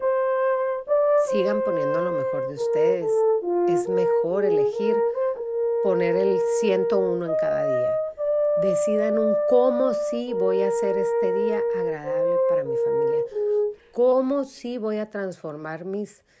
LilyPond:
\new Staff \with { instrumentName = "horn" } { \time 4/4 \tempo 4 = 140 c''2 d''4 c''4~ | c''2 ais'4 a'4 | f'4 ais'4 gis'4 ais'4 | c''8 ais'2.~ ais'8~ |
ais'4 dis''2 d''4~ | d''1 | ais'1 | c''4. ais'4. gis'4 | }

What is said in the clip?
Sigan poniendo lo mejor de ustedes. Es mejor elegir poner el 101 en cada día. Decidan un cómo sí voy a hacer este día agradable para mi familia. Cómo sí voy a transformar mis